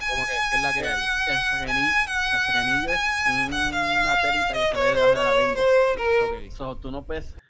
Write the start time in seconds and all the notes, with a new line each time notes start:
0.00 G#5
0.83 F#5
1.67 G#5
2.06 F#5
2.87 G#5
3.51 F#5
3.72 F5
4.53 D#5
4.74 C#5
4.94 C5
5.15 C#5
5.55 C5
5.97 A#4